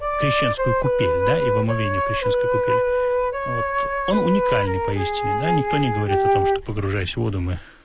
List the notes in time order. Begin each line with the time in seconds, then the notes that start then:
0.00 D5
0.57 C5
0.82 B4
1.67 C#5
2.22 B4
3.32 C#5
4.12 B4
4.66 A#4
4.95 G#4
6.06 G4